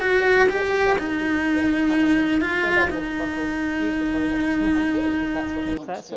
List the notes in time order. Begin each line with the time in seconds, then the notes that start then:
0.00 F#4
0.49 G4
0.98 D#4
2.41 F4
2.90 D#4